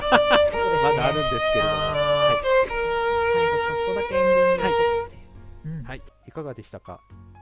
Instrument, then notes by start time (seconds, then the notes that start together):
violin
0.00 D5
0.52 A#4
0.99 D#5
1.94 D5
2.42 C5
2.69 A#4
4.11 C5
4.58 A#4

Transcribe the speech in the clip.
そうですね。まだあるんですけれども。はい。最後ちょっとだけエンディングをはい。撮って、うん。はい、いかがでしたか